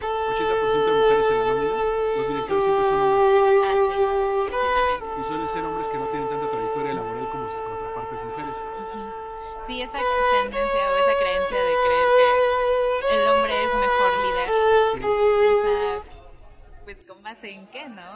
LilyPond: \new Staff \with { instrumentName = "violin" } { \time 4/4 \tempo 4 = 120 a'1~ | a'4 g'2.~ | g'4 b'4 a'2~ | a'1~ |
a'1 | b'4 cis''2 b'4~ | b'2 cis''4 b'4~ | b'4 a'4 gis'2 | }